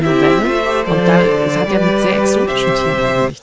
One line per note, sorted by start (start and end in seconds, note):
0.00 0.45 C4
0.00 0.41 E4
0.00 0.42 G4
0.00 0.84 E5
0.42 0.86 A3
0.42 0.62 F4
0.42 1.66 C5
0.64 0.85 G4
0.85 1.24 F3
0.85 1.67 A4
0.85 2.47 D5
1.24 1.64 D3
1.64 2.46 G3
1.64 3.30 G4
1.64 2.48 B4
2.47 3.30 C3
2.47 3.30 C5
2.47 3.29 E5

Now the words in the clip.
Novelle und da es hat ja mit sehr exotischen Tieren eigentlich